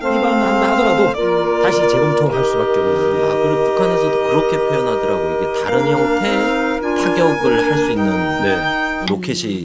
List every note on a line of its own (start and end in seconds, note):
0.00 1.13 A3
0.00 1.13 C4
0.00 1.15 C5
0.00 1.13 F5
1.13 2.28 A#3
1.13 2.28 F4
1.13 9.07 A#4
1.13 2.27 D5
2.28 5.65 D#3
2.28 5.68 G4
2.28 5.66 D#5
5.65 6.22 A#3
5.65 6.25 D4
5.65 6.79 F5
6.23 6.80 C4
6.23 6.81 D#4
6.81 7.37 D4
6.81 7.37 F4
6.81 7.95 G#5
7.37 7.94 A#3
7.37 7.94 D4
7.94 9.07 D#4
7.94 9.07 G5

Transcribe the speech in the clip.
입안을 한다 하더라도 음. 다시 재검토할 수밖에 없는. 아, 그리고 북한에서도 그렇게 표현하더라고. 이게 다른 형태의 타격을 할수 있는 네. 로켓이